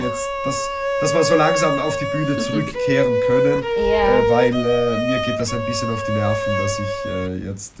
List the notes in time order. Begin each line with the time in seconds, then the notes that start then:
0.00 C#5
2.74 B4
3.62 A#4
4.51 D#5
5.47 C#5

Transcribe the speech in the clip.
jetzt, dass, dass wir so langsam auf die Bühne zurückkehren können. ja. Äh, weil äh, mir geht das ein bisschen auf die Nerven, dass ich äh, jetzt,